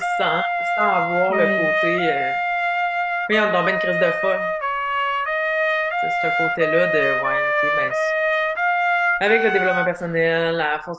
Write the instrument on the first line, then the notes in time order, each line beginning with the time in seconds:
trumpet
0.00 F5
1.32 D#5
1.98 F5
3.31 D#5
4.61 C#5
5.25 D#5
5.91 F5
6.59 D#5
7.23 D5
7.89 D#5
8.56 F5
9.25 F#5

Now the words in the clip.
sans, sans avoir le côté. Euh, oui, on tombe une crise de folle. C'est ce côté-là de ouais, ok, ben avec le développement personnel, à force